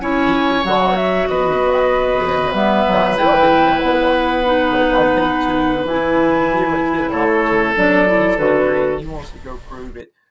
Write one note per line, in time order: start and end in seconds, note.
0.00 0.64 C#4
0.00 0.63 E4
0.00 1.28 C#5
0.00 0.63 G#5
0.64 1.27 F#3
0.64 2.53 F#4
0.64 0.96 F#5
0.96 1.27 E5
1.27 2.53 B3
1.27 7.11 B4
1.27 2.53 D#5
2.53 2.84 G3
2.53 3.17 B3
2.53 3.17 E5
2.87 3.19 F#3
3.17 3.82 E3
3.17 4.43 E4
3.17 3.79 G5
3.79 5.84 B3
3.79 5.84 F#5
4.44 5.86 D#4
5.84 7.11 E3
5.84 7.76 E4
5.84 7.10 G#5
7.10 7.75 A3
7.10 9.01 A4
7.10 7.73 C#5
7.76 8.37 F#3
7.76 8.07 D4
7.76 8.37 D5
8.07 8.37 E4
8.37 9.00 D3
8.37 9.00 F#4
8.37 9.01 B4